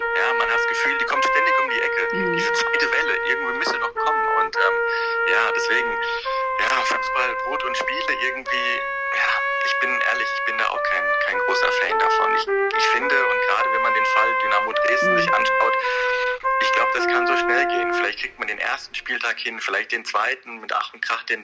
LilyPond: \new Staff \with { instrumentName = "trumpet" } { \time 4/4 \tempo 4 = 106 ais'2 c''4 ais'4~ | ais'2. a'4 | ais'2. c''4~ | c''2. cis''4~ |
cis''2. d''4 | b'4 a'4 g'8 a'8 b'4 | c''2 d''4 c''4 | b'4 c''4 f'2 | }